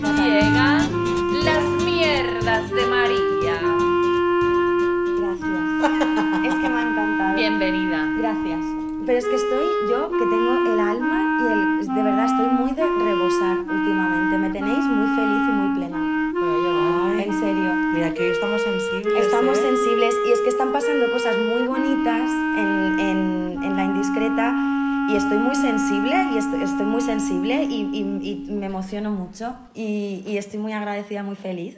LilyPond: \new Staff \with { instrumentName = "clarinet" } { \time 4/4 \tempo 4 = 67 d'4 f'2 g'4 | f'2 dis'2~ | dis'2~ dis'16 gis'4 f'8.~ | f'16 dis'4 c'4 f'4 dis'8.~ |
dis'16 cis'4. dis'8 f'4 dis'8.~ | dis'16 ais'4 gis'2 ais'8.~ | ais'16 dis'2 cis'4.~ cis'16~ | cis'1 | }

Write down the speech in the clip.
Llegan las mierdas de María. Gracias. es que me ha encantado. Bienvenida. Gracias. Pero es que estoy yo, que tengo el alma y el. De verdad, estoy muy de rebosar últimamente. Me tenéis muy feliz y muy plena. Voy a llorar. Ay, En serio. Mira que hoy estamos sensibles. Estamos ¿eh? sensibles y es que están pasando cosas muy bonitas en, en- en la indiscreta y estoy muy sensible y estoy, estoy muy sensible y, y- y me emociono mucho y, y estoy muy agradecida, muy feliz.